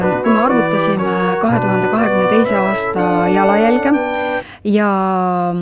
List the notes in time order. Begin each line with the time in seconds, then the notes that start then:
0.00 B3 D4 F#4 B4
0.23 E4 C#5
0.38 B4
0.46 E3 F#4 D5
0.73 G4
0.97 F#3 C#4 A#4 C#5
1.24 F#4
1.48 B2 D4 F#4 B4
1.95 B3 F#4 B4 D5
2.44 C#4 E4 E5
2.70 A4
2.96 D4 F#5
3.45 C#4
3.93 B3 B4 G5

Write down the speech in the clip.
kui me arvutasime kahe tuhande kahekümne teise aasta jalajälge ja